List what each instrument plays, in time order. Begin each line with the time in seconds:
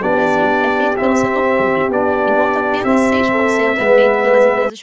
0.00 tuba B3, trombone D4, horn G4, trumpet D5
0.96 trombone C4, tuba C4, trumpet E5
1.88 tuba B3, trombone D4, trumpet D5
2.83 tuba C4, trombone C4, trumpet E5
3.31 horn A4
3.76 tuba G#3, trombone B3, horn B4